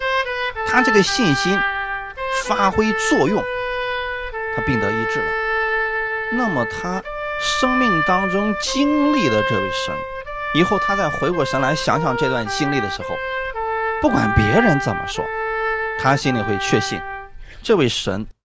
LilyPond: \new Staff \with { instrumentName = "oboe" } { \time 4/4 \tempo 4 = 111 c''8 b'8 a'4 g'2 | c''8 b'8 a'4 b'2 | a'1~ | a'4 d''2. |
c''2. d''4~ | d''4 c''4 ais'4 g'4 | c''4 a'4 g'2 | a'2 g'2 | }